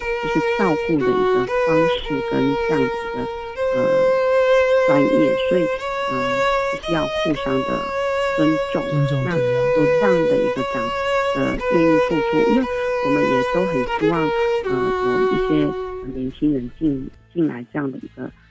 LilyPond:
\new Staff \with { instrumentName = "violin" } { \time 4/4 \tempo 4 = 119 ais'2 fis'4 b'4 | ais'2. c''4~ | c''2.~ c''8 cis''8~ | cis''4. dis''4 cis''4.~ |
cis''2~ cis''8 b'4.~ | b'4 cis''2 b'4 | ais'4 b'2~ b'8 ais'16 gis'16 | ais'4 fis'2. | }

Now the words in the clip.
就是照顾的一个方式跟这样的一个呃专业，所以呃就是要互相的。尊重，尊重，那有这样的一个长的愿意付出，因为我们也都很希望，呃，有一些年轻人进进来这样的一个